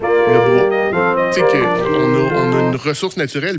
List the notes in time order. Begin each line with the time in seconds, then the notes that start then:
0.00 A#3 F4 D5
0.25 A3
0.43 G3 G4
0.70 D#5
0.91 F3 C4 A4 F5
1.14 C5 D#5
1.37 G3 A#3 D5
1.60 F3 D4 A#4
1.79 G4 C5
1.86 D#3
2.28 F3 F4 A4
2.52 D#4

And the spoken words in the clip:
le bois. Tu sais, qu'on on a, on a une ressource naturelle.